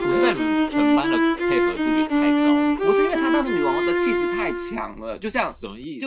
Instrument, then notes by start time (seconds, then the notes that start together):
violin
0.00 F4
0.36 D#4
0.71 D4
1.03 E4
1.39 F4
1.76 D#4
2.09 D4
2.78 G4
3.13 E4
3.46 F4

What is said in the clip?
不是在你们全班的配合度也太高了？不是，因为她当时女王的气质太强了，就像什么意思？